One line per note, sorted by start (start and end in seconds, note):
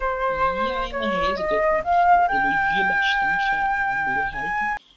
0.00 0.89 C5
0.91 1.36 C#5
1.36 1.82 D#5
1.83 2.28 F5
2.28 4.32 G5
4.32 4.77 G#5